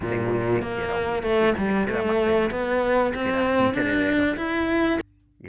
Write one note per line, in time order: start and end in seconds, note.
0.01 0.62 A#2
0.62 1.22 A#3
1.22 1.54 A3
1.57 1.88 G3
1.88 2.50 A3
2.50 3.13 B3
3.14 3.74 C4
3.74 4.36 D4
4.36 4.99 E4